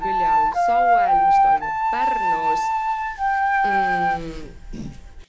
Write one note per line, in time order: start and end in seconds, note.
0.00 0.53 A5
0.54 1.06 F5
1.06 1.59 G5
1.59 3.17 A5
3.17 4.22 G5